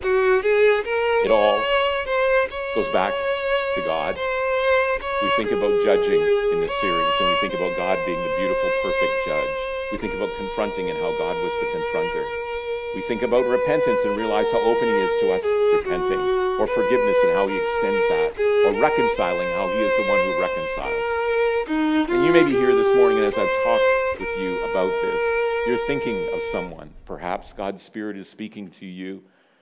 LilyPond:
\new Staff \with { instrumentName = "violin" } { \time 4/4 \tempo 4 = 72 fis'8 gis'8 ais'8 cis''4 c''8 cis''4~ | cis''4 c''4 cis''8 gis'4. | cis''4 c''2. | ais'1 |
b'4 ais'4. gis'8 fis'4 | b'4 ais'4 gis'8 ais'8 c''4~ | c''4 ais'4 dis'8 f'8 g'4 | c''4 ais'2. | }